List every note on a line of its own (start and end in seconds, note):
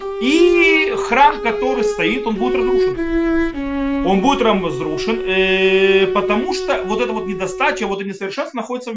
0.00 1.17 G4
1.17 2.35 G#4
2.35 2.94 F#4
2.95 3.53 E4
3.53 4.12 C#4
4.12 7.93 F#4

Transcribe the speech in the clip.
и храм, который стоит, он будет разрушен. Он будет разрушен, э, потому что вот эта вот недостача, вот это несовершенство находится в